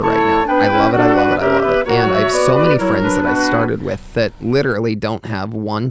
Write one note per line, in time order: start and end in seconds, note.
0.00 0.46 A3
0.00 0.44 E4
0.00 0.47 C#5
0.00 0.47 A5
0.44 0.70 B3
0.44 0.67 D4
0.44 0.93 B4
0.44 0.92 G5
0.70 0.95 C#4
0.70 0.90 E4
0.90 1.40 D4
0.90 1.36 F#4
0.90 1.38 F#5
0.96 1.16 A4
1.16 1.39 B4
1.39 1.61 C#4
1.39 1.85 G4
1.39 1.62 A#4
1.39 1.85 E5
1.61 1.84 B3
1.61 1.84 B4
1.84 2.05 A#3
1.84 2.77 F#4
1.84 2.54 C#5
1.84 2.10 F#5
2.05 2.28 F#3
2.11 2.33 E5
2.30 2.77 B3
2.30 2.79 D5
2.55 2.77 B4
2.77 3.22 F#3
2.77 3.00 E4
2.77 3.23 A#4
2.77 3.02 C#5
3.00 3.69 D4
3.00 3.72 B4
3.22 3.68 B2
3.22 3.70 F#4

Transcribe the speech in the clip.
right now. I love it. I love it. I love it. And I have so many friends that I started with that literally don't have one